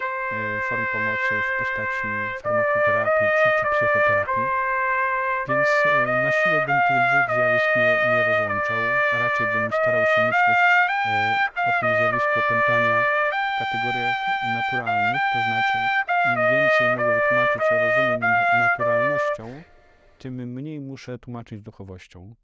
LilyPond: \new Staff \with { instrumentName = "trumpet" } { \time 4/4 \tempo 4 = 99 c''1 | d''4 dis''4 d''4 c''4~ | c''4 d''4 dis''4 f''4 | dis''2 d''2 |
dis''4 f''4 g''4 f''8 dis''8 | d''2 g''2~ | g''8 f''8 g''4. f''8 dis''4 | d''4 dis''4 f''4 d''4 | }